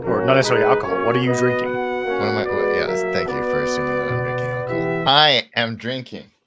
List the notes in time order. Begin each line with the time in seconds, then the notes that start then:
0.00 F#3 A#3 C#4 F#4
0.40 G#3 D#4 G#4 B4
0.82 A#3 C#4 F#4 C#5
1.23 B3 D#5
1.65 F#5
2.04 A#3 C#4
2.44 B3 D5
2.50 G#3
2.84 F#3 A#3 E5
3.26 B3 D5
4.09 B2
4.66 E3 G4 E5